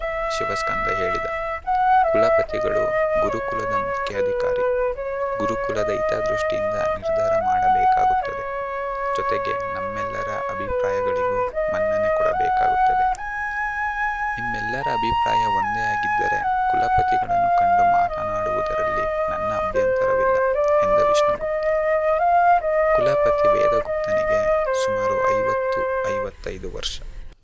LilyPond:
\new Staff \with { instrumentName = "flute" } { \time 4/4 \tempo 4 = 73 e''2 fis''8 e''8 dis''4 | cis''4 b'4 cis''4 dis''4~ | dis''8 e''8 fis''4 cis''2~ | cis''4 b'4 dis''4 fis''4 |
gis''2 ais''4 gis''4 | fis''4 f''4 dis''2 | c''4 d''4 dis''4 f''8 dis''8 | d''4 dis''4 c''2 | }